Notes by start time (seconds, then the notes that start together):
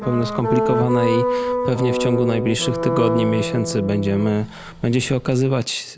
0.00 G#3
0.42 A3
0.85 B3
1.73 B2
2.58 E3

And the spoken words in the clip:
pewno skomplikowana i pewnie w ciągu najbliższych tygodni, miesięcy będziemy, będzie się okazywać